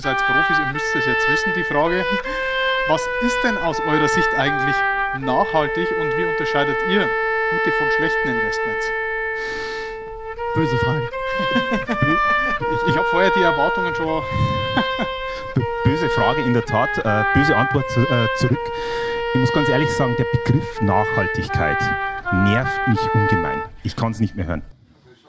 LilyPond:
\new Staff \with { instrumentName = "oboe" } { \time 4/4 \tempo 4 = 81 g'4 a'4. b'8 c''4 | b'4 a'4 g'4 a'4~ | a'1~ | a'2 ais'4 c''4 |
d''4 ais'2 c''4~ | c''4 ais'4. gis'8 g'4 | c''4 ais'2. | a'4 g'4 f'8 g'8 a'4 | }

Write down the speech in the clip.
seid Profis, ihr müsst es jetzt wissen, die Frage. Was ist denn aus eurer Sicht eigentlich nachhaltig und wie unterscheidet ihr gute von schlechten Investments? Böse Frage. ich ich habe vorher die Erwartungen schon. böse Frage in der Tat, äh, böse Antwort äh, zurück. Ich muss ganz ehrlich sagen, der Begriff Nachhaltigkeit nervt mich ungemein. Ich kann es nicht mehr hören.